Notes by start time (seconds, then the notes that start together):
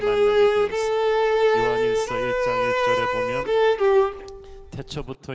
0.00 G#4
0.70 A4
2.07 B4
3.46 A4
3.78 G4